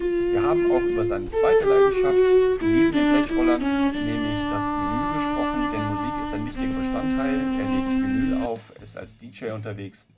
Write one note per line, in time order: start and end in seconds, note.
0.00 1.27 F4
1.33 1.63 A4
1.63 1.92 G4
1.92 2.57 F#4
2.61 2.93 E4
2.93 3.25 D4
3.29 3.60 E4
3.60 3.92 C#4
3.92 6.53 D4
6.55 8.46 C4